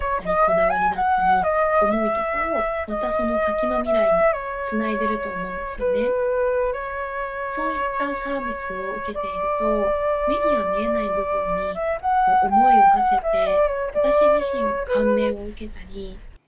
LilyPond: \new Staff \with { instrumentName = "flute" } { \time 4/4 \tempo 4 = 125 cis''8 dis''8 e''8 gis''8 fis''4 dis''4 | e''2 dis''2 | e''4 cis''2. | b'2 cis''2~ |
cis''2. d''4~ | d''1~ | d''8 e''8 fis''4 g''4 fis''8 e''8 | d''8 cis''8 d''4 cis''4 b'4 | }